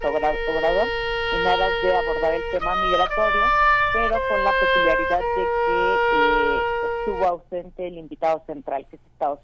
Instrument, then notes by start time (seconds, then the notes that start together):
oboe
0.00 A#4
2.60 D#5
3.09 D5
4.13 C5
5.20 A#4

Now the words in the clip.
Obrador en aras de abordar el tema migratorio pero con la peculiaridad de que eh, estuvo ausente el invitado central, que es Estados